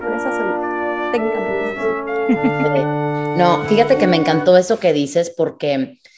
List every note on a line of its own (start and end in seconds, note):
0.00 1.16 A#3
0.00 1.74 D4
0.00 1.18 F4
0.00 0.58 A#4
0.62 1.16 D5
1.16 1.47 A3
1.16 1.78 A#4
1.16 2.03 E5
1.48 1.77 G3
1.74 2.35 A3
1.74 2.32 C#4
1.74 4.20 A4
2.06 2.75 F5
2.35 3.94 D3
2.35 3.64 D4
2.75 4.49 F#5
3.64 3.91 E4
3.91 4.49 D4
3.91 4.49 F#4
4.20 4.49 B4